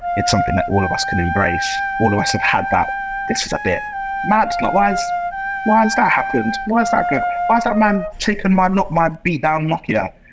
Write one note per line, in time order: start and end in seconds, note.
0.00 0.69 F5
0.69 3.47 G5
3.47 3.93 G#5
3.93 4.39 G5
4.42 5.30 F5
5.30 6.70 G5
6.74 7.66 F5
7.66 8.13 D#5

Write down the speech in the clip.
It's something that all of us can embrace. All of us have had that. This is a bit mad. Not why is why has that happened? Why is that go? Why has that man taken my not my beat down Nokia